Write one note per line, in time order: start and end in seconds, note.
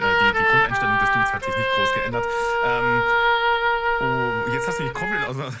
0.00 0.33 A#4
0.33 0.68 A4
0.69 1.40 G4
1.41 2.12 C5
2.12 4.94 A#4
4.94 5.29 G#4